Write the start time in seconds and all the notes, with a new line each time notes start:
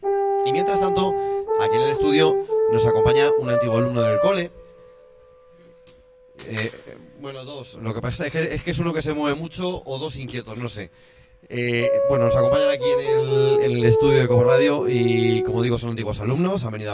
0.02 G4
1.46 A4
1.95 G4
2.48 A4
3.45 D5
3.66 C#5
3.94 D5
4.40 B4
11.79 C#5
12.79 B4
13.04 A4
13.27 G#4
13.78 A4
14.26 B4
14.76 F#4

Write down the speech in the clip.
Y mientras tanto, aquí en el estudio nos acompaña un antiguo alumno del cole. Eh, bueno, dos. Lo que pasa es que, es que es uno que se mueve mucho o dos inquietos, no sé. Eh, bueno, nos acompañan aquí en el, en el estudio de Como Radio y, como digo, son antiguos alumnos. Han venido